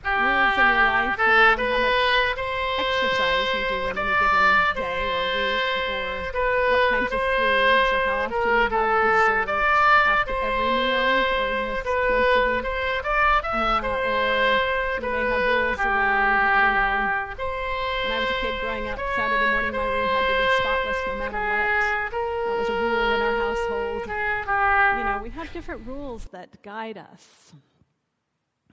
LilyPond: \new Staff \with { instrumentName = "oboe" } { \time 4/4 \tempo 4 = 76 g'4. a'8 b'4 c''4~ | c''4 d''4 c''2 | b'4 c''4. ais'8 a'4 | d''4 c''2 b'4 |
c''8 d''8 e''8 c''4. b'4 | g'2 c''2 | cis''4 c''2 gis'4 | ais'2~ ais'8 gis'8 g'4 | }